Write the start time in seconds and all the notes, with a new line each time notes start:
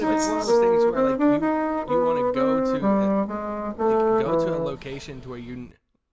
0.00 D#4
0.46 A#3
0.94 C4
1.17 D4
1.40 D#4
1.86 B3
2.33 C4
2.81 G3
3.27 G#3
3.77 A3
4.24 E3